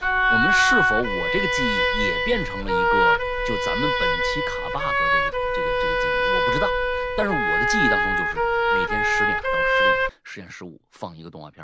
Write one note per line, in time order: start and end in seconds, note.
0.01 1.03 F#4
1.03 2.62 B4
2.67 3.18 A#4
3.18 4.77 B4
4.78 5.31 C#5
5.32 7.29 B4
7.29 8.35 G#4
8.35 8.88 A#4
8.88 9.41 G#4
9.43 10.09 C5